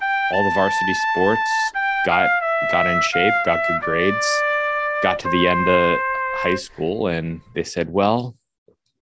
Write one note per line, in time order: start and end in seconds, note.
0.00 0.32 G5
0.32 1.72 A5
1.73 2.08 G5
2.10 2.41 F5
2.41 3.10 E5
3.12 3.45 F5
3.45 3.80 E5
3.82 5.21 D5
5.24 6.64 C5